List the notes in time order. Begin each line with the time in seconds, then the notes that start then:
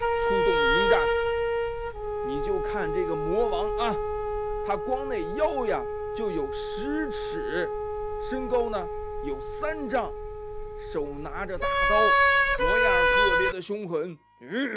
0.00 A#4
1.93 G#4
11.61 C#5
12.58 B4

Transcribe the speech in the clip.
出动迎战。你就看这个魔王啊，他光那腰呀就有十尺，身高呢有三丈，手拿着大刀，模样特别的凶狠。